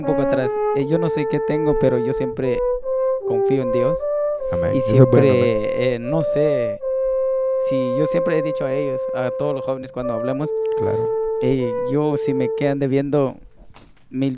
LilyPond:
\new Staff \with { instrumentName = "horn" } { \time 4/4 \tempo 4 = 150 cis'4 gis'4 a'2~ | a'2 b'4 c''4 | g'4 c''4 d''4 c''4~ | c''2. d''4~ |
d''4 c''2.~ | c''1~ | c''4 d''4 a'2~ | a'4 b'4 a'2 | }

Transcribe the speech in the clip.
un poco atrás. Eh, yo no sé qué tengo, pero yo siempre confío en Dios. Amén. Y Eso es bueno, siempre, eh, no sé, si yo siempre he dicho a ellos, a todos los jóvenes cuando hablemos, Claro. eh, yo si me quedan debiendo mil